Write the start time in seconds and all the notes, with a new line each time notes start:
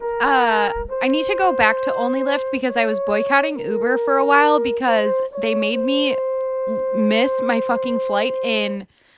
0.00 A#4
0.88 C5
2.66 C#5
3.55 A#4
4.85 C5
5.31 C#5
5.72 C5